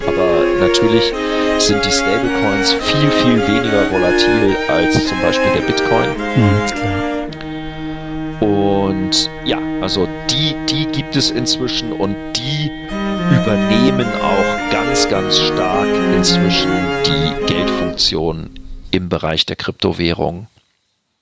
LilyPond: <<
  \new Staff \with { instrumentName = "violin" } { \time 4/4 \tempo 4 = 107 cis''2 dis''4 f''4 | fis''4 dis''4 f''8 fis''8 gis''4 | g''4 gis''4 g''4 f''4~ | f''4 g''2.~ |
g''1~ | g''2. dis''4~ | dis''4 f''2 dis''4~ | dis''4 f''2 dis''4 | }
  \new Staff \with { instrumentName = "violin" } { \time 4/4 gis'4 ais'4 gis'2 | ais'4 gis'2 ais'4~ | ais'4 c''4 g'4 c''4 | ais'1~ |
ais'1~ | ais'1~ | ais'4 c''4 ais'8 gis'8 fis'4 | gis'4. fis'8 gis'4. fis'8 | }
  \new Staff \with { instrumentName = "viola" } { \time 4/4 f'2 dis'4 cis'4~ | cis'4 dis'4 cis'8 dis'8 f'4 | dis'1 | d'4 dis'2.~ |
dis'1~ | dis'1~ | dis'2 d'4 ais4 | c'4 cis'2 c'4 | }
  \new Staff \with { instrumentName = "cello" } { \time 4/4 cis'8 c'8 ais4 c'4 cis'4 | ais4 c'4 cis'4 d'4 | dis'4 c'4 ais4 gis4 | ais4 dis2.~ |
dis1~ | dis2. g8 f8 | g4 gis4 ais4 dis4 | gis8 fis8 f8 dis8 cis4 gis4 | }
>>